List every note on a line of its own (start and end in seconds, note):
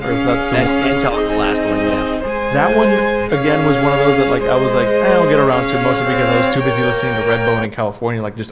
0.00 1.11 C#4
0.00 2.19 G#4
0.00 1.09 F5
0.07 1.13 C#4
1.11 2.20 C4
1.11 2.22 D#4
1.11 2.21 D#5
2.19 3.31 G#3
2.19 6.57 G#4
2.19 3.28 C5
2.26 3.29 G#5
3.29 4.39 C#4
3.29 4.40 C#5
3.29 4.38 F5
4.39 5.48 G#3
4.39 5.49 C5
4.39 5.51 D#5
5.49 6.03 C#4
5.49 7.65 C#5
5.49 6.59 F5
6.03 6.54 C4
6.54 7.63 A#3
6.54 7.65 A#4
6.54 7.65 G5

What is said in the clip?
or if that's the That one Stand Tall is the last one, yeah. That one again was one of those that like I was like eh, I'll get around to mostly because I was too busy listening to Redbone in California like just